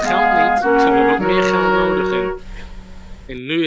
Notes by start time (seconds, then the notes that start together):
0.00 G#3 B3 G#4 F5
0.60 A#3 C#4 F#4 F#5
0.91 G#4
1.17 F#3 F#4 A#4 C#5